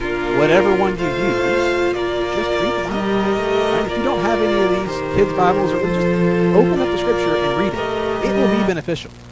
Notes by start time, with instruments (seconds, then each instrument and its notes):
0.00 cello A#3, viola D4, violin F4 A#4
0.96 cello A3, viola F4, violin C5 F5
1.92 cello A#3, violin A#4 D5
2.90 cello G3, viola G4, violin D#5
3.37 cello A3
3.87 cello A#3, viola F4, violin D5
4.85 cello D#3, viola G4, violin C5
5.81 cello F3, viola F4, violin A4
6.75 cello A#3, violin A#4 D5
7.72 cello A3, viola G4, violin D#5
8.24 cello G3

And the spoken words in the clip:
whatever one you use, just read the Bible together. Right? If you don't have any of these kids' Bibles, or just open up the Scripture and read it. It will be beneficial.